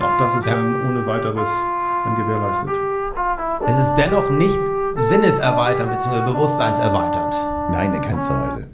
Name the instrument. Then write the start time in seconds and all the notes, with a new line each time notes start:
trombone
0.00 F4
0.42 G4
1.36 F4
2.67 G4
3.16 F4
3.38 E4
3.62 D4
4.06 G4
4.95 A4
5.43 D4
5.65 G4
5.86 F#4
6.31 D4
8.14 C#4